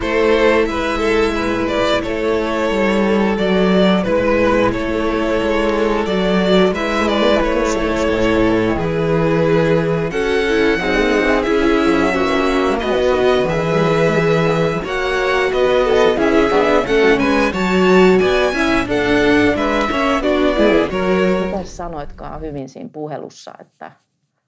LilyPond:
<<
  \new Staff \with { instrumentName = "violin" } { \time 4/4 \tempo 4 = 89 c''4 e''4. d''8 cis''4~ | cis''4 d''4 b'4 cis''4~ | cis''4 d''4 e''8 d''8 cis''4~ | cis''4 b'2 fis''4~ |
fis''4 e''2 dis''4 | e''2 fis''4 dis''4 | e''4 fis''8 gis''8 a''4 gis''4 | fis''4 e''4 d''4 cis''4 | }
  \new Staff \with { instrumentName = "violin" } { \time 4/4 a'4 b'8 a'8 b'4 a'4~ | a'2 b'4 a'4~ | a'2 b'4. a'8~ | a'4 gis'2 a'4 |
gis'2 fis'4 b'4~ | b'2 cis''4 b'8 a'8 | gis'4 a'8 b'8 cis''4 d''8 e''8 | a'4 b'8 cis''8 fis'8 gis'8 ais'4 | }
  \new Staff \with { instrumentName = "viola" } { \time 4/4 e'1~ | e'4 fis'4 e'2~ | e'4 fis'4 e'2~ | e'2. fis'8 e'8 |
dis'4 e'4 cis'4 fis'4 | gis'2 fis'2 | e'8 d'8 cis'4 fis'4. e'8 | d'4. cis'8 d'8 e'8 fis'4 | }
  \new Staff \with { instrumentName = "cello" } { \time 4/4 a4 gis2 a4 | g4 fis4 gis4 a4 | gis4 fis4 gis4 a4 | a,4 e2 cis'4 |
c'4 cis'4 ais4 b4 | e2 ais4 b4 | cis'8 b8 a8 gis8 fis4 b8 cis'8 | d'4 gis8 ais8 b4 fis4 | }
>>